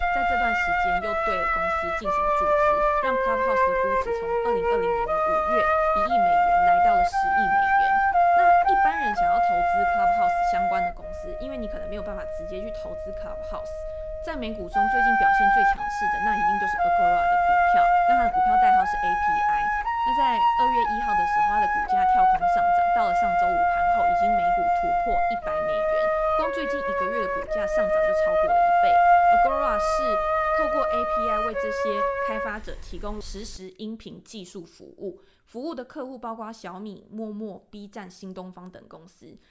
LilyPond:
\new Staff \with { instrumentName = "flute" } { \time 4/4 \tempo 4 = 59 f''4 e''4 d''4 c''4 | ais'4 dis''4 f''4 g''4 | f''8 g''16 gis''16 f''4.~ f''16 dis''4~ dis''16~ | dis''2~ dis''8 g''4 gis''8~ |
gis''8 f''4. fis''8 gis''4 ais''8~ | ais''8 gis''4 fis''8 f''2~ | f''4 dis''4 cis''4 dis''4 | f''4 dis''2 cis''4 | }